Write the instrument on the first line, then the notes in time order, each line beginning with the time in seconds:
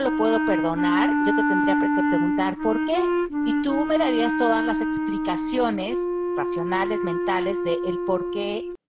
clarinet
0.00 D#4
0.73 D4
2.55 D#4
2.90 F4
3.29 D4
3.65 D#4
5.84 F4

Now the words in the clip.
lo puedo perdonar, yo te tendría que preguntar por qué. Y tú me darías todas las explicaciones racionales, mentales, de el por qué